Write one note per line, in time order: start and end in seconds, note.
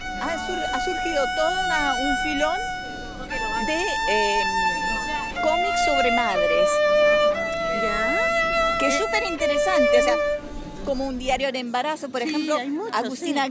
0.00 3.29 F#5
3.29 5.33 A5
5.35 6.35 F5
6.35 7.34 D5
7.34 9.37 E5
9.39 10.41 D5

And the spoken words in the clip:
ha, sur- ha surgido todo una- un filón de eh, cómics sobre madres, ¿Ya? Que es súper interesante. O sea, como un diario de embarazo, por Sí, ejemplo, muchos, Agustina sí.